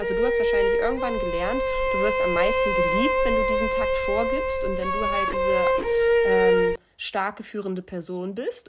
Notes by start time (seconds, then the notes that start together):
0.00 A#4
0.97 C5
4.82 C#5
5.32 C5
5.83 A#4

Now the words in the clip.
Also du hast wahrscheinlich irgendwann gelernt, du wirst am meisten geliebt, wenn du diesen Takt vorgibst und wenn du halt diese ähm, starke führende Person bist.